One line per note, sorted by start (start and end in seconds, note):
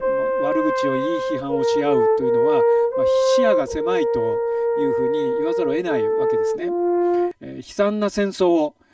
0.00 1.46 C5
1.49 1.84 A#4
1.84 2.20 A4
2.20 2.91 A#4
2.91 3.64 C5
3.66 5.86 A#4
5.86 6.58 A4
6.58 7.31 F4